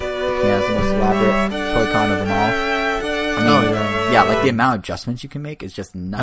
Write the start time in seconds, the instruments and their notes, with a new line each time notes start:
0.00 cello B3, viola F#4, violin B4 D5
0.72 cello G3, viola G4
1.11 violin C#5 E5
1.50 cello D4, viola A4, violin D5 F#5
2.24 cello C#4, violin E5 G5
3.00 cello D4, violin D5 F#5
3.72 cello A3, violin C#5 E5
4.12 viola G4
4.29 violin B4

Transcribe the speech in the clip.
the piano is the most elaborate Toy-Con of them all. I mean, Oh, yeah. yeah, like the amount of adjustments you can make is just nuts.